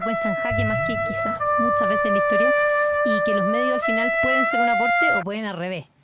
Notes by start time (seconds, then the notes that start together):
0.00 E5
1.39 D5
3.81 E5
4.51 F5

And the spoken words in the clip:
puesta en jaque más que quizás muchas veces en la historia y que los medios al final pueden ser un aporte o pueden al revés,